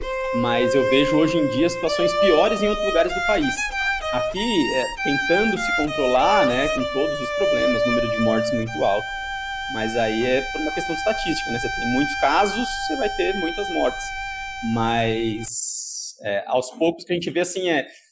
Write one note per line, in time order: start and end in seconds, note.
0.02 1.86 C5
1.86 2.45 D5
2.45 3.07 D#5
3.09 3.40 F5
3.42 3.57 G5
3.57 3.71 G#5
3.71 4.00 G5
4.00 4.32 D#5
4.35 4.96 A#5
4.96 5.55 G5
5.55 5.86 F5
5.87 6.18 D#5
6.19 6.49 D5
6.49 6.80 D#5
6.80 8.65 D5
8.66 15.47 G5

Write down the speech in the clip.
mas eu vejo hoje em dia situações piores em outros lugares do país. Aqui, é, tentando se controlar, né, com todos os problemas, número de mortes muito alto. Mas aí é por uma questão de estatística, né? Você tem muitos casos, você vai ter muitas mortes. Mas é, aos poucos que a gente vê assim é